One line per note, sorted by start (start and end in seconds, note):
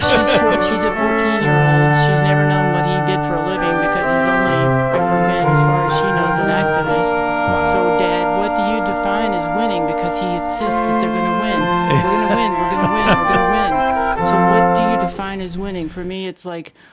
0.00 0.46 B3
0.00 0.95 D4
0.00 0.23 F#4
0.00 0.94 D5
0.26 0.45 G4
0.45 0.94 F#3
0.45 3.52 A4
0.94 1.41 A3
0.94 1.42 C#4
0.94 1.41 E5
1.41 3.52 D3
1.41 4.01 D4
1.41 3.56 F#5
3.52 3.99 B3
3.52 4.98 G4
3.52 4.01 D5
4.01 5.42 C4
4.01 4.46 C4
4.01 4.96 E5
4.46 4.93 C3
4.96 5.42 F3
4.96 5.43 A4
4.96 5.89 F5
5.42 5.89 D3
5.42 6.38 F4
5.42 10.63 A#4
5.89 6.14 D#3
5.89 6.83 G5
6.14 6.35 F3
6.35 6.59 G3
6.35 6.85 D#4
6.60 6.84 D#3
6.85 10.64 A#3
6.85 10.60 D4
6.85 11.57 F5
10.60 11.58 A3
10.60 13.67 F4
10.60 12.76 C5
11.58 12.05 F3
11.58 13.23 A5
12.05 12.51 F4
12.51 12.72 E4
12.72 12.96 D4
12.72 13.69 D5
13.01 13.24 C4
13.23 13.69 A#3
13.23 14.17 G5
13.69 14.17 C4
13.69 14.17 E4
13.69 13.93 C5
13.95 14.15 A#4
14.15 15.13 F3
14.15 15.12 C4
14.15 15.09 A4
14.15 15.14 F5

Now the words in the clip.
She's four, she's a 14 year old. She's never known what he did for a living because he's only ever been, as far as she knows, an activist. Wow. So, Dad, what do you define as winning? Because he insists that they're going to win. We're going to win. We're going to win. We're going to win. So, what do you define as winning? For me, it's like,